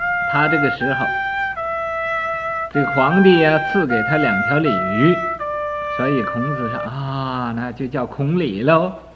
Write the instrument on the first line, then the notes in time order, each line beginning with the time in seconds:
trumpet
0.00 F5
0.79 G5
1.55 E5
2.73 F5
3.10 G5
3.88 F5
4.64 E5
5.38 D5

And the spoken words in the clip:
他这个时候，这个皇帝呀、赐给他两条鲤鱼，所以孔子说啊，那就叫孔鲤喽